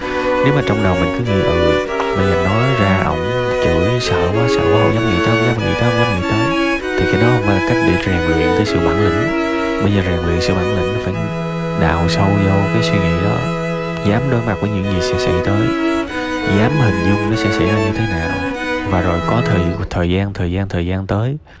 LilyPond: <<
  \new Staff \with { instrumentName = "violin" } { \time 4/4 \tempo 4 = 97 b'4 cis''4 d''4 e''4~ | e''4 dis''2 cis''4 | fis''4 gis''4 a''8 gis''8 fis''4 | gis''4 fis''4 e''2 |
dis''2 e''2~ | e''1 | dis''4 e''4 fis''4 gis''4 | fis''8 gis''16 a''16 gis''4 fis''8 e''4. | }
  \new Staff \with { instrumentName = "violin" } { \time 4/4 fis'2 b'4 ais'8 b'8 | cis''4 b'4. a'8 gis'4 | cis''4 d''4 cis''4 b'4~ | b'4. a'8 gis'4 ais'4 |
b'1~ | b'1~ | b'4. ais'8 b'2 | cis''4 b'2. | }
  \new Staff \with { instrumentName = "viola" } { \time 4/4 d'4 cis'4 fis'4 g'4 | fis'2. e'4~ | e'4 b'4 e'4 fis'4 | e'4 dis'4 e'2 |
fis'2 gis'2~ | gis'1 | fis'4 e'4 dis'4 e'4~ | e'4. cis'8 dis'4 gis'4 | }
  \new Staff \with { instrumentName = "cello" } { \time 4/4 b4 ais4 e'8 d'8 cis'8 b8 | ais8 fis8 b4. c'8 cis'8 b8 | a4 b4 cis'4 dis'4 | e'4 b4 cis'8 d'8 cis'4 |
b2 e2~ | e1 | b4 cis'4 b8 a8 gis4 | a4 b2 e4 | }
>>